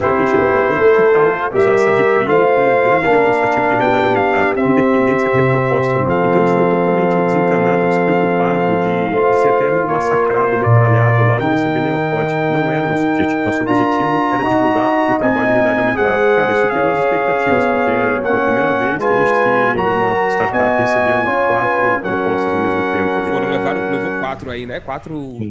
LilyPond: <<
  \new Staff \with { instrumentName = "trumpet" } { \time 4/4 \tempo 4 = 79 c''2 e''4 f''4~ | f''4 g''8 f''8 e''2 | f''1~ | f''4 cis''8 c''8 d''4 g''4~ |
g''2 ais''2 | gis''4 fis''4 f''2 | fis''4 gis''4 ais''4 gis''4~ | gis''4 fis''2. | }
  \new Staff \with { instrumentName = "horn" } { \time 4/4 g'4 a'4 ais'4 c''4 | ais'4 g'2. | a'1 | c''4 ais'2.~ |
ais'2. dis''4~ | dis''4 c''4 cis''2~ | cis''4 b'4 ais'4 dis''4 | cis''8 b'8 ais'2. | }
  \new Staff \with { instrumentName = "trombone" } { \time 4/4 e'4. f'8 g'4 f'4 | d'2 c'2~ | c'1 | f'2. dis'4~ |
dis'2 f'4 fis'4 | dis'4 gis'2. | cis'4 f'4 fis'2 | f'4 cis'2. | }
  \new Staff \with { instrumentName = "tuba" } { \time 4/4 c'8 b8 a4 g4 a4 | ais4 b4 c'4 c4 | f1 | a4 ais4 ais,4 dis4~ |
dis4 dis'4 d'4 dis'4 | c'4 gis4 cis'4 b4 | ais4 gis4 fis4 b4 | cis'4 fis2. | }
>>